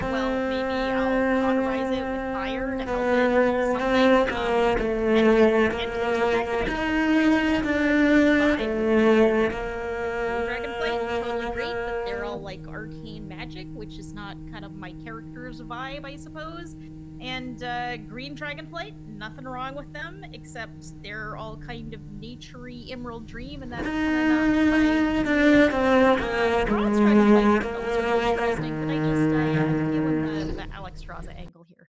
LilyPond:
\new Staff \with { instrumentName = "cello" } { \time 4/4 \tempo 4 = 63 c'2. b4 | c'8 ais8 a4 ais4 dis'4 | d'4 a4 ais2~ | ais4 dis2.~ |
dis1~ | dis1~ | dis4 dis'4. d'8 c'8 ais8 | gis4 ais4 dis2 | }